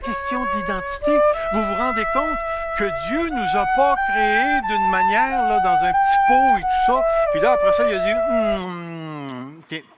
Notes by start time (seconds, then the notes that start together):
0.02 C#5
1.01 D5
1.33 E5
3.30 F#5
3.95 G5
4.62 A5
5.29 F#5
5.92 G5
6.60 F#5
6.94 E5
7.25 D5
7.92 E5